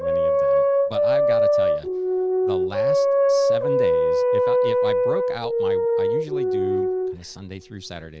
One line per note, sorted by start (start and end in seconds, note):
0.00 0.90 C#5
0.92 1.82 D5
1.83 2.71 F#4
2.71 3.60 C#5
3.60 5.39 B4
5.41 6.27 A#4
6.27 7.17 F#4